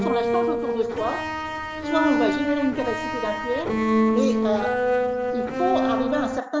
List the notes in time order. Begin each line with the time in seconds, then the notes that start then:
0.00 A#3
0.96 D#4
1.83 D4
2.74 D#4
3.68 A3
4.58 B3
5.49 C4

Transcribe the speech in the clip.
soit on la change autour de soi, soit on va générer une capacité d'influer, mais euh, il faut arriver à un certain